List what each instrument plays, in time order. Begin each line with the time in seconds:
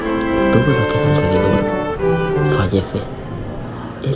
0.00 double bass A3, horn C4, violin E4, oboe C5
0.35 double bass G3
0.66 double bass F#3, horn D4, violin A4
0.98 double bass D3
1.33 double bass G3, oboe B4
1.63 double bass F#3, oboe A4
1.97 double bass E3, horn G4, violin G4, oboe B4
2.31 double bass D3, horn F#4, oboe C5